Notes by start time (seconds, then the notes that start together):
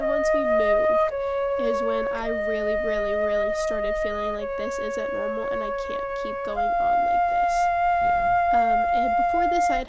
0.00 D#5
1.10 C#5
2.21 D#5
4.38 C#5
6.55 F5